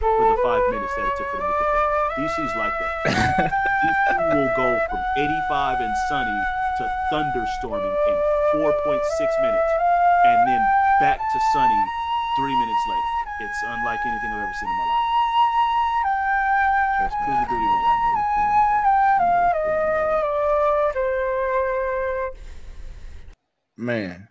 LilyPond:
\new Staff \with { instrumentName = "flute" } { \time 4/4 \tempo 4 = 86 a'8 b'8 cis''4 d''4 e''4~ | e''8 fis''8 g''4 e''4 fis''4~ | fis''2. d''4~ | d''4 e''4 f''4 g''4 |
a''4 ais''2 gis''4~ | gis''4 ais''2 g''4~ | g''8 gis''8 ais''4 gis''4 g''8 f''8 | dis''4 d''4 c''2 | }